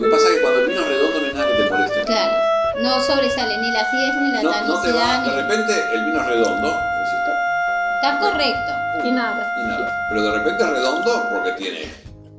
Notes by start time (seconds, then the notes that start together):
0.01 A4
0.35 B4
0.68 C#5
1.37 D5
1.70 F#5
1.88 D5
2.05 E5
2.73 C#5
3.39 F#5
4.43 F5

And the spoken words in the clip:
que pasa es que cuando el vino es redondo no hay nada que te moleste. Claro, no sobresale ni la acidez ni la No, no te va, tanicidad. de ni- repente el vino es redondo, y dices, está, Está correcto, Y nada. y nada. Pero de repente es redondo porque tiene